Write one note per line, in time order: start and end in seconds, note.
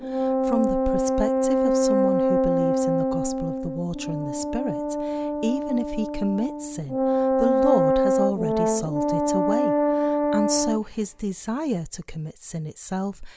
0.00 3.93 C4
3.93 6.87 D4
6.87 8.34 C4
8.34 8.83 A3
8.85 10.82 D4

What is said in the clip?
From the perspective of someone who believes in the gospel of the water and the Spirit, even if he commits sin, the Lord has already solved it away, and so his desire to commit sin itself